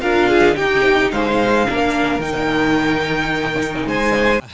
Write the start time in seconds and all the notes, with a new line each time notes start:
0.00 D4 F4 A#4 F5
0.29 G#4
0.55 D#4 G4 G5
1.11 G#3 C5 F5
1.68 A#3 D4 A#4
2.19 D#3 D#4 G5
3.85 G#3 C5 G#5